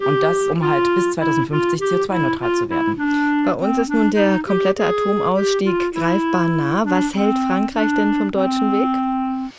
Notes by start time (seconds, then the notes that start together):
0.00 G4
0.59 F4
1.17 E4
1.50 F4
1.78 G4
2.09 E4
2.39 F4
2.67 E4
2.96 D4
3.59 C4
3.87 D4
4.13 D#4
4.46 G4
4.76 G#4
5.34 G4
5.63 F4
5.92 E4
6.82 D4
7.13 C4
7.73 D4
8.32 C4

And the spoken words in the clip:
Und das, um halt bis 2050 CO2-neutral zu werden. Bei uns ist nun der komplette Atomausstieg greifbar nah. Was hält Frankreich denn vom deutschen Weg?